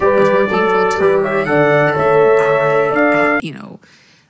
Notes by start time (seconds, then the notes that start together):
0.00 G3 G4 B4 D5
0.47 F#3 A4
0.97 G3 G4 B4
1.22 C#5 E5
1.45 D3 A4 D5 F#5
1.94 A3 C#5 E5
2.90 D4 D5 F5